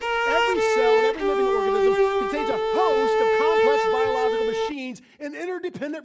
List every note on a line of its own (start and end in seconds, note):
0.00 0.55 A#4
0.55 1.14 A4
1.19 2.35 G4
2.35 4.71 A4